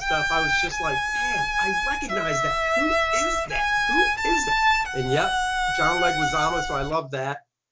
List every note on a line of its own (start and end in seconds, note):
0.00 0.69 G5
0.71 2.08 G#5
2.08 3.46 E5
3.49 4.17 G#5
4.17 4.85 A5
4.85 6.92 F#5